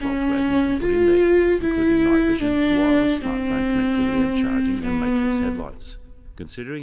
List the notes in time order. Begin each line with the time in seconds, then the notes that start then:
0.00 C#4
0.80 F4
1.61 E4
2.40 D4
3.21 C4
4.83 B3